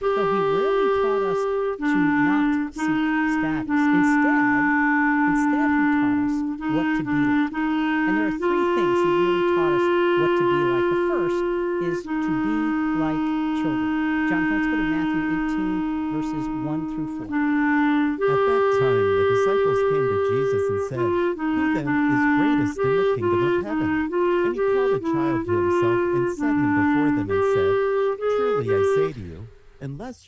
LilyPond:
\new Staff \with { instrumentName = "clarinet" } { \time 4/4 \tempo 4 = 66 g'2 d'4 dis'4 | d'2.~ d'16 dis'8 d'16~ | d'16 dis'4 f'2~ f'8.~ | f'4~ f'16 dis'2~ dis'8.~ |
dis'2. d'4 | g'2. f'8 dis'8 | d'4 g'8 f'8 dis'8 f'8 g'8 e'8 | f'4 d'4 g'4 gis'8 g'8 | }